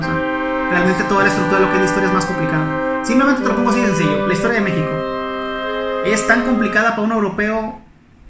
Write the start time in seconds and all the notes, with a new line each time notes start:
0.00 C4 D#4 G4 C5
1.11 B3 D4 D5
2.25 C4 D#4 C5
3.38 G3 G4 B4 D5
4.54 C4 C5 D#5
5.63 G#4